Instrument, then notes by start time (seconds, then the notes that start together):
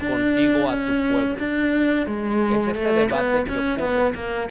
cello
0.00 D4
0.67 C#4
1.39 D4
2.06 G#3
2.74 A3
3.11 B3
3.48 C#4
3.79 B3
4.14 A#3